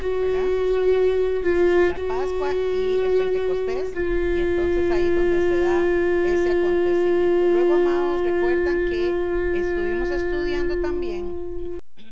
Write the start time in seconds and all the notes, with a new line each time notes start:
0.00 F#4
1.43 F4
1.96 F#4
3.93 F4